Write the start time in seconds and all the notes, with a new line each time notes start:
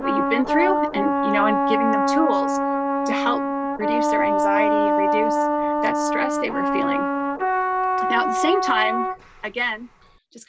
0.00 C#4
0.47 D4
0.91 C#4
3.80 D4
6.51 C#4
7.39 F#4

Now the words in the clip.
what you've been through and, you know, and giving them tools to help reduce their anxiety and reduce that stress they were feeling. Now, at the same time, again, just